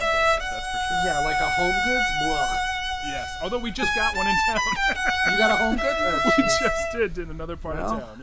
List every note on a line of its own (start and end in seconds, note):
0.00 0.39 E5
0.39 3.74 F#5
3.78 4.14 G#5
4.14 4.55 A5
4.55 4.75 B5
4.75 4.95 G5
4.95 5.76 F#5
5.77 6.99 E5